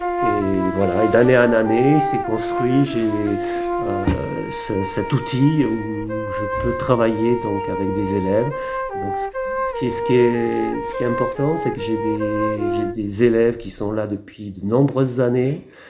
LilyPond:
\new Staff \with { instrumentName = "flute" } { \time 4/4 \tempo 4 = 148 f'4 e'4 f'4 d'4 | g'4. f'4. e'4 | f'2 ais'2~ | ais'2. c''4~ |
c''4 ais'2.~ | ais'4 c''4 g'4 c''4 | ais'4. gis'4 ais'8 c''4 | gis'4 ais'4 c''4 f'4 | }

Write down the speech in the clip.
Et voilà, et d'année en année, s'est construit, j'ai euh, ce- cet outil où je peux travailler donc avec des élèves. Donc ce qui est, ce qui est, ce qui est important, c'est que j'ai des, j'ai des élèves qui sont là depuis de nombreuses années.